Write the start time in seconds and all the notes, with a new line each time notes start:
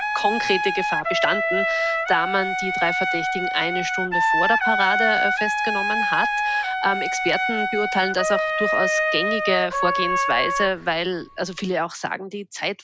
0.00 G#5
1.04 E5
2.05 F#5
4.10 A5
4.60 F#5
5.36 G#5
6.63 F#5
8.17 D#5
9.70 C#5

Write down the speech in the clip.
konkrete Gefahr bestanden, da man die drei Verdächtigen eine Stunde vor der Parade äh, festgenommen hat. Ähm, Experten beurteilen das auch durchaus gängige Vorgehensweise, weil also viele auch sagen, die Zeit